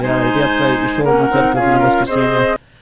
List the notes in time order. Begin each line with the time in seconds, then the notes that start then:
0.00 G#3 D#4 C5 G#5
1.04 A#3 C#4 A#4 F#5
1.30 C4 D#4
1.54 C#4 F4 G#4 F5
1.79 A#4
2.06 C4 G#4 C5 D#5